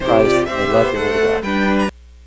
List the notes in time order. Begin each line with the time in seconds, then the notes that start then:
0.00 C3 E4 G4 C5
0.24 F4 D5
0.45 C4 G4 C5 E5
0.70 B3
0.94 A3 A4 F#5
1.42 G3 D4 B4 G5
1.78 A#5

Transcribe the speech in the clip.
Christ and they love the word of God.